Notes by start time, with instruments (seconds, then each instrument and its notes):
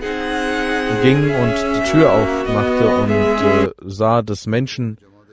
0.00 cello C4, viola D#4, violin G#4 F#5
1.22 cello C#4, viola C#4, violin E5
1.84 cello A#3, violin F#4
2.45 cello B3, viola B3, violin D#5
3.07 cello G#3, violin G#4 E5
3.37 viola C#4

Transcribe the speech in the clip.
ging und die Tür aufmachte und äh, sah, dass Menschen